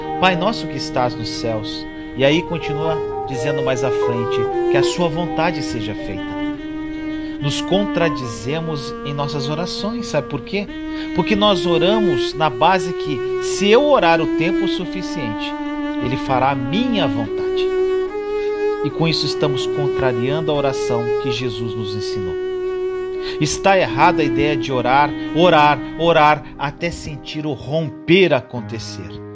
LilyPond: \new Staff \with { instrumentName = "viola" } { \time 4/4 \tempo 4 = 73 dis'2. gis'4 | ais'8 gis'8 g'8 f'8 dis'4. d'8 | dis'4 d'4 ais2~ | ais4 dis'4 f'4 fis'4~ |
fis'4 e'4 d'2 | cis'4 fis'4 gis'4 fis'4~ | fis'4 gis'4 fis'2~ | fis'4 e'4 dis'2 | }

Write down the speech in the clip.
Pai nosso que estás nos céus, e aí continua dizendo mais à frente: que a sua vontade seja feita. Nos contradizemos em nossas orações, sabe por quê? Porque nós oramos na base que, se eu orar o tempo suficiente, Ele fará a minha vontade. E com isso estamos contrariando a oração que Jesus nos ensinou. Está errada a ideia de orar, orar, orar até sentir o romper acontecer.